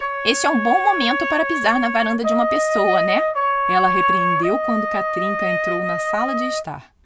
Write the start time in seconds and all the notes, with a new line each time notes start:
0.00 C#5
2.23 D#5
3.34 C#5
4.42 D#5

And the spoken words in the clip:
Este é um bom momento para pisar na varanda de uma pessoa, né? Ela repreendeu quando Catrinca entrou na sala de estar.